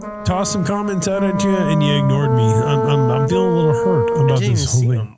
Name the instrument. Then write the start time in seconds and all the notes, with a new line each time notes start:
bassoon
0.00 G#3
1.14 G3
2.20 A3
3.29 A#3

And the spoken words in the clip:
tossed some comments out at you, and you ignored me. I'm I'm, I'm feeling a little hurt about this whole thing.